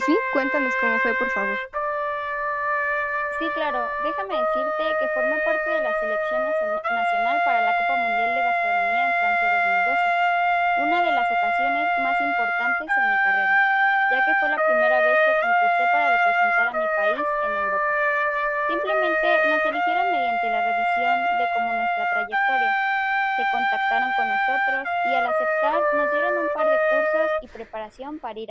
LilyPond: \new Staff \with { instrumentName = "trumpet" } { \time 4/4 \tempo 4 = 70 c''2 d''2~ | d''4 dis''2. | f''1~ | f''2. g''4~ |
g''4 dis''4 f''4. dis''8 | d''2 dis''4 f''4~ | f''2 g''2~ | g''4 f''8 dis''8 d''4 dis''4 | }